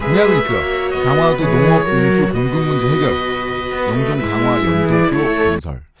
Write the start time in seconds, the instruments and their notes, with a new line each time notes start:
0.00 cello G#3, viola G#4 B4, oboe E5
0.45 cello A#3, viola F#4 C#5
0.90 cello B3, oboe D#5
1.18 viola B4
1.39 cello E3, viola G#4, oboe C#5
1.84 cello F#3, viola F#4 A#4
2.32 cello B2, viola B4, oboe D#5
3.71 cello B3
3.93 cello A3
4.17 cello G#3, viola E4, oboe E5
4.64 cello E3, viola G#4
4.91 oboe D5
5.12 cello A3, viola A4, oboe C#5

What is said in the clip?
공약은 있어요. 강화도 농업 용수 공급 문제 해결. 영종 강화 연도교 건설.